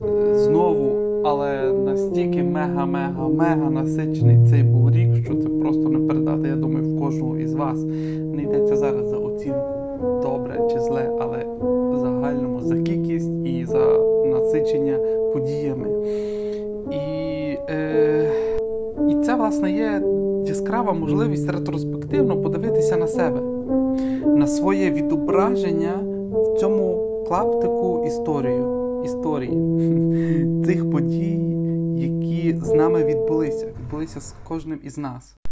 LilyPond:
\new Staff \with { instrumentName = "tuba" } { \time 4/4 \tempo 4 = 57 gis4. g8 f4 dis4 | ais,4 dis2. | gis4 cis'8 b8 ais4 b4 | e4 a2 gis4 |
cis'4 a4 d'4 g4 | d4 g8 a8 b8 c'8 d'4 | g4 a4 ais4 b4 | e2. a4 | }